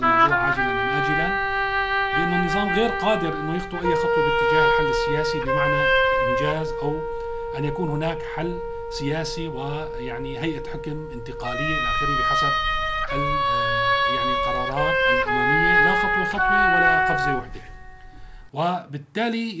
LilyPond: \new Staff \with { instrumentName = "oboe" } { \time 4/4 \tempo 4 = 110 e'8 f'8 g'2.~ | g'2. ais'4~ | ais'2 c''2 | ais'1~ |
ais'1~ | ais'4 dis''2. | cis''2. c''4 | gis'2 fis'2 | }